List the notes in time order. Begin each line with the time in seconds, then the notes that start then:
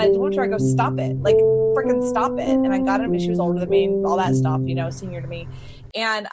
0.00 G3
0.57 C3
1.24 A3
1.83 B3
2.45 C4
3.06 F3
3.68 G3
4.24 C3